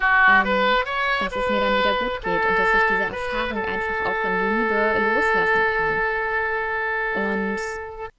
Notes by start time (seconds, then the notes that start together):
0.00 F#4
0.44 B4
0.85 C#5
1.31 B4
2.23 A4
3.12 B4
3.54 A4